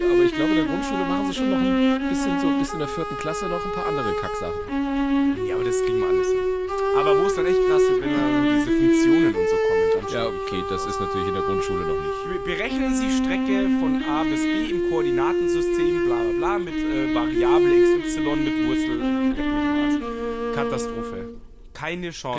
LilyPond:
\new Staff \with { instrumentName = "viola" } { \time 4/4 \tempo 4 = 90 f'8 dis'8 cis'4 c'4 cis'4 | gis'2. cis'4 | fis'2 g'4 fis'4 | d'4 e'4 a'4 g'4~ |
g'2. c'4~ | c'4 dis'4 f'2~ | f'4 dis'4 f'4 dis'4~ | dis'8 c'8 d'4 ais2 | }